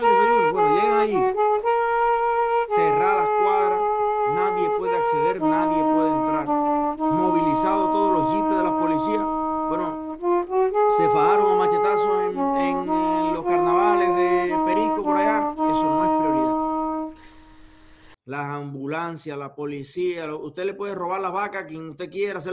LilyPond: \new Staff \with { instrumentName = "saxophone" } { \time 4/4 \tempo 4 = 112 ais'4 gis'4 fis'8 gis'8 ais'4~ | ais'4 gis'2.~ | gis'4 ais'4 dis'2 | d'4 dis'2.~ |
dis'2. f'8 fis'8 | gis'2. cis'4 | dis'4 f'2 dis'4 | d'4 dis'2. | }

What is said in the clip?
el desayuno. Bueno, llegan ahí, cerrar las cuadras, nadie puede acceder, nadie puede entrar. Movilizado todos los jeeps de la policía. Bueno, se fajaron a machetazos en, los carnavales de Perico por allá, eso no es prioridad. Las ambulancias, la policía, usted le puede robar la vaca a quien usted quiera, hacer